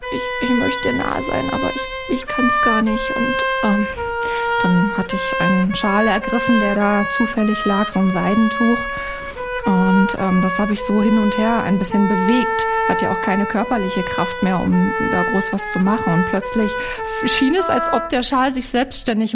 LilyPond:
\new Staff \with { instrumentName = "oboe" } { \time 4/4 \tempo 4 = 106 b'2 c''2 | d''4 c''2 ais'4~ | ais'4 c''4 cis''4 c''4 | cis''4 dis''4 cis''2~ |
cis''8 b'8 ais'4 cis''4 b'4~ | b'4 a'2. | b'2 a'4. gis'8 | a'4 b'4 a'4 e'4 | }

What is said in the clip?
ich, ich möchte dir nahe sein, aber ich ich kann es gar nicht. Und ähm, dann hatte ich einen Schal ergriffen, der da zufällig lag, so ein Seidentuch. Und ähm, das habe ich so hin und her ein bisschen bewegt. Hat ja auch keine körperliche Kraft mehr, um da groß was zu machen. Und plötzlich schien es, als ob der Schal sich selbstständig